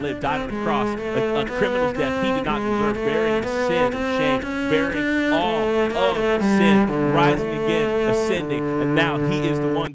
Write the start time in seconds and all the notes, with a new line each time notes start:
0.00 D4
0.25 C4
0.50 G#3
0.97 A3
1.48 B3
1.95 C4
2.47 G#3
2.95 A3
3.43 B3
3.92 C4
4.42 C#4
4.92 D4
5.41 A3
5.90 A#3
6.15 A3
6.40 G3
6.87 D3
7.37 A3
8.37 D3